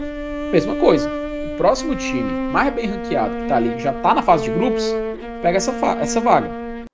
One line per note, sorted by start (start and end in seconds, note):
0.00 1.71 D4
1.76 2.62 C4
2.63 4.31 A#3
4.31 5.16 A3
5.21 6.87 A#3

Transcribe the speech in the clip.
Mesma coisa. O próximo time mais bem ranqueado, que está ali, que já está na fase de grupos, pega essa, essa vaga.